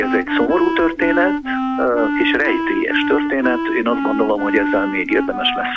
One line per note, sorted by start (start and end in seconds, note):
0.00 0.24 C4
0.26 0.47 D4
0.47 0.95 E4
0.96 1.41 D4
1.41 1.89 C4
1.92 2.40 D4
2.40 2.86 E4
2.86 3.34 D4
3.40 3.85 E4
3.85 4.33 C#4
4.34 5.05 D4
5.05 5.28 C#4
5.28 5.75 B3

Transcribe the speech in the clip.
ez egy szomorú történet, és rejtélyes történet. Én azt gondolom, hogy ezzel még érdemes lesz